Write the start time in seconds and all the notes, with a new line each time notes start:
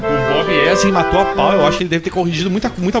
0.00 A3 A4 C5 E5
0.24 G4
0.44 B3 D5
0.69 C5
0.91 E4 B4 G5
1.12 C5
1.33 G3 B4 D5
1.55 F4